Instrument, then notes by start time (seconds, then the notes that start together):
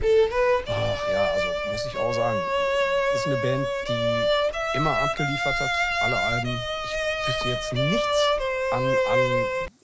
violin
0.02 A4
0.30 B4
0.66 D5
1.93 C#5
3.85 D5
4.53 E5
5.16 F5
6.44 D#5
7.75 D5
8.38 C5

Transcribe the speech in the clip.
Äh, ach ja, also muss ich auch sagen, ist eine Band, die immer abgeliefert hat, alle Alben. Ich wüsste jetzt nichts an, an